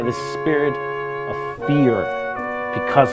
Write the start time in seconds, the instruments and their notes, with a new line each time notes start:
0.00 tuba C#3, trombone F4, horn G#4, trumpet C#5
1.57 tuba A#3, trombone F#4, horn C#5, trumpet F#5
2.34 tuba B3, horn B4, trumpet D5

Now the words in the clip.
this spirit of fear because